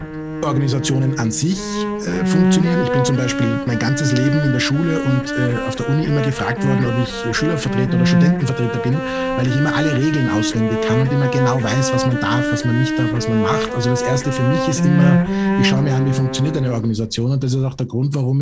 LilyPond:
\new Staff \with { instrumentName = "cello" } { \time 4/4 \tempo 4 = 114 dis2. gis4 | fis4 b4 cis'4 d'4~ | d'4 cis'4 d'8 c'8 ais8 a8 | ais8 g8 c'8 ais8 a8 g8 f4 |
ais4 c'4 d'4 dis'4 | a4 b4 c'4 d'4 | dis'4 a4 b4 c'4 | f4 g4 c2 | }